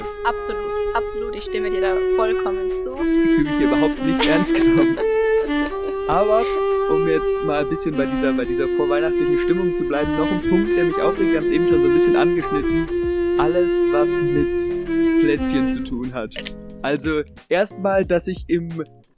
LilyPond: \new Staff \with { instrumentName = "viola" } { \time 4/4 \tempo 4 = 121 gis'2. fis'4~ | fis'2 e'4 d'4 | c'8 d'8 e'4 a'4 d'8 g'8~ | g'1 |
c'4 f'2. | d'4 e'8 f'8 g'8 e'8 f'4~ | f'4 g'8 e'8 f'2~ | f'2 e'4 c'4 | }